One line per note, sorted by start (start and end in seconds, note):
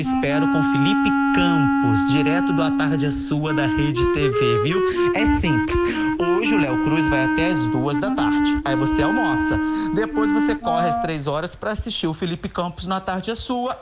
0.00 0.24 C4
0.24 3.44 C#4
3.44 3.93 D#4
3.93 4.18 F4
4.19 4.30 G4
4.30 4.67 G#4
4.67 4.92 F#4
4.93 5.14 F4
5.14 5.39 D4
5.43 5.67 D#4
5.68 5.90 F4
5.90 6.15 D#4
6.18 6.41 F4
6.41 6.65 D4
6.65 7.88 D#4
7.88 8.01 D4
8.02 8.14 C4
8.14 8.62 D4
8.62 10.09 D#4
10.09 10.58 D4
10.61 11.10 A#3